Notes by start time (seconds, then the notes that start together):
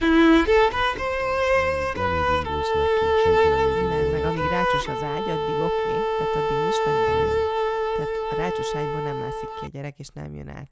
0.01 E4
0.46 A4
0.71 B4
0.98 C5
1.96 B4
2.44 A4
4.36 B4
4.86 A4